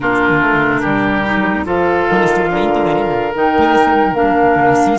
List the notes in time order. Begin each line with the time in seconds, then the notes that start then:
0.00 A#3 D4 F4 A#4
0.40 A3
0.81 G3 G4
1.25 D#4
1.64 F3 F4 A4 F5
2.07 D#3
2.49 D3 A#4
3.35 D#3 D#4 G5
4.13 A#3 D4 F5